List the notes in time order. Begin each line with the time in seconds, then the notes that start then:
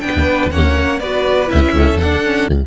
0.00 B3 D4 B4 G5
0.50 A#3 C#4 C#5 F#5
0.99 B3 F#4 B4 D5
1.46 C#4 E4 E5
1.76 A4
2.00 D4 F#5
2.24 C#4